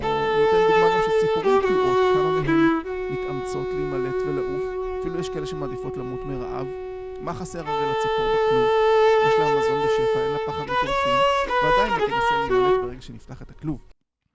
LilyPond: \new Staff \with { instrumentName = "violin" } { \time 4/4 \tempo 4 = 149 a'2.~ a'8 g'8 | fis'2 e'4 fis'4~ | fis'1~ | fis'1~ |
fis'2. a'4~ | a'1~ | a'2~ a'8 b'8 cis''4~ | cis''8 b'4 ais'16 gis'16 ais'4 fis'4 | }